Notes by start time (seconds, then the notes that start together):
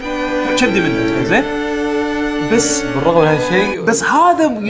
0.00 B3 D4 B4 G5
0.62 C#4 E4 A4
1.26 D4 F#5
2.51 C#4
3.12 B3 B4 G#5